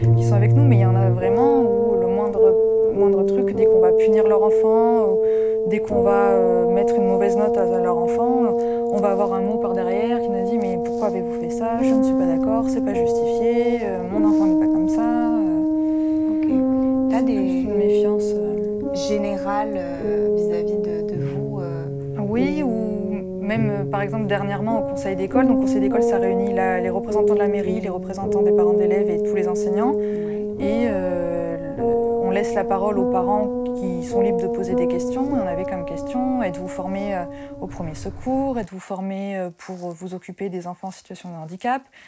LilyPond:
\new Staff \with { instrumentName = "tuba" } { \time 4/4 \tempo 4 = 51 ais,4 ais4 a8 g8 a4~ | a4 ais2.~ | ais2 c'4 ais4 | dis'2 c'4 gis4 |
cis'4 gis4 cis4 fis4 | cis4 cis'8 c'8 ais4 gis8 fis8 | gis2 cis'4 ais4 | b4 ais8 b8 cis'2 | }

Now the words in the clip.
qui sont avec nous, mais il y en a vraiment où le moindre moindre truc, dès qu'on va punir leur enfant, ou dès qu'on va euh, mettre une mauvaise note à leur enfant, on va avoir un mot par derrière qui nous dit mais pourquoi avez-vous fait ça? Je ne suis pas d'accord, c'est pas justifié, euh, mon enfant n'est pas comme ça. Euh. ok. T'as des plus une méfiance générale vis-à-vis de, vous Oui, ou même par exemple dernièrement au conseil d'école. Donc conseil d'école, ça réunit les représentants de la mairie, les représentants des parents d'élèves et tous les enseignants. Et on laisse la parole aux parents qui sont libres de poser des questions. Et on avait comme question êtes-vous formé euh, au premier secours Êtes-vous formé euh, pour vous occuper des enfants en situation de handicap?